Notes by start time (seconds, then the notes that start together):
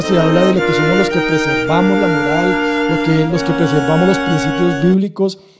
0.00 C4 D#4 A4 D#5
0.54 D4 F4 A#4 F5
1.10 D#4 G5
1.65 A#3 D4 F5
3.29 C#4 C#5 F#5